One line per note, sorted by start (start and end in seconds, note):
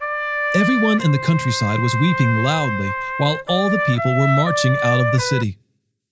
0.00 0.98 D5
0.99 3.45 C5
3.47 3.96 D5
3.97 4.44 E5
4.44 5.18 D5
5.18 5.43 B4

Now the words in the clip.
Everyone in the countryside was weeping loudly, while all the people were marching out of the city.